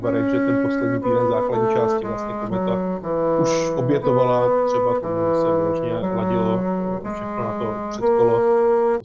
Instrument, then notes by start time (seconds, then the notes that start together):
bassoon
0.00 C#4
1.01 B3
1.50 A3
2.01 G#3
2.50 F#3
3.02 E3
4.01 B3
5.01 E3
6.00 F#3
7.03 G#3
8.00 A#3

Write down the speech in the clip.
Varech, že ten poslední týden základní části vlastně Kometa už obětovala třeba tomu, že se vyloženě ladilo eh, všechno na to předkolo. To